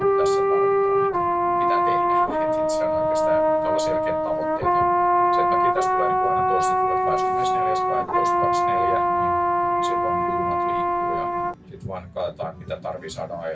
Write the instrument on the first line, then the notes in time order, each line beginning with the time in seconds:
trombone
0.00 G4
1.13 F4
2.30 D#4
4.63 F4
5.75 F#4
8.11 F4